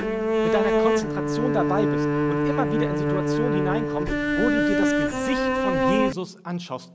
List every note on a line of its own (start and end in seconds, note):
0.00 1.02 A3
1.02 4.07 D3
4.08 5.10 D4
5.10 6.12 C4